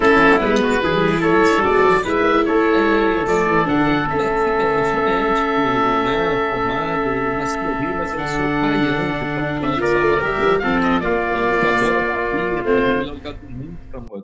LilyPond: <<
  \new Staff \with { instrumentName = "oboe" } { \time 4/4 \tempo 4 = 147 a'4 b'2 cis''4 | d''4 e''4 cis''2 | d''4 fis''4 e''2~ | e''1~ |
e''1 | fis''2.~ fis''8 e''8 | d''4 e''4 f''8 dis''8 d''4~ | d''2. c''4 | }
  \new Staff \with { instrumentName = "trumpet" } { \time 4/4 e'4. fis'8 gis'4 a'4~ | a'4 b'4 a'2~ | a'1~ | a'1~ |
a'1~ | a'1 | ais'2 a'4 f'4~ | f'1 | }
  \new Staff \with { instrumentName = "viola" } { \time 4/4 cis'4 b4 e'2 | fis'4 e'2. | a4 d'4 cis'2~ | cis'1~ |
cis'1 | d'1 | f'4 g'4 c'4 ais4~ | ais2. c'4 | }
  \new Staff \with { instrumentName = "tuba" } { \time 4/4 a4 gis4 e4 a4 | gis8 fis8 gis4 a2 | f8 e8 d4 a2~ | a1~ |
a1 | d2. d'8 c'8 | ais8 a8 g4 f4 ais4~ | ais2. a4 | }
>>